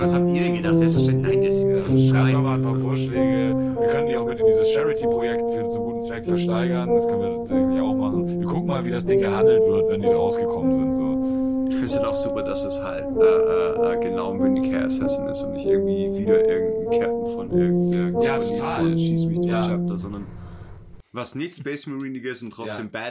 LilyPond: \new Staff \with { instrumentName = "tuba" } { \time 4/4 \tempo 4 = 96 f4 e8 c8 g4 c4~ | c4 c'4 ais4 a4 | ais2 f4 ais4 | c'4 f4. g8 a4 |
ais4 c'2 cis'4~ | cis'4 a4 ais4 c'4 | cis'4 g4 a4 ais4 | f4 ais4 e4 f4 | }